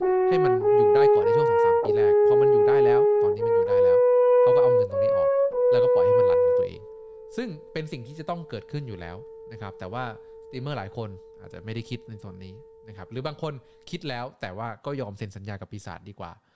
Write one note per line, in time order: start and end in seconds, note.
0.00 0.61 F#4
0.61 1.22 G#4
1.22 1.83 A#4
1.85 3.38 G#4
3.38 3.66 A#4
3.66 4.88 B4
4.90 5.51 C#5
5.51 6.71 B4
6.71 14.05 A4